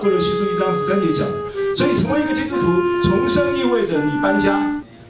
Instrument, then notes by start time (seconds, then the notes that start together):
clarinet
0.00 G#4
1.53 G4
1.76 F4
2.03 D#4
2.49 F4
3.89 D4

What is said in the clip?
哥罗西书一章十三节讲的。所以成为一个基督徒，重生意味着你搬家，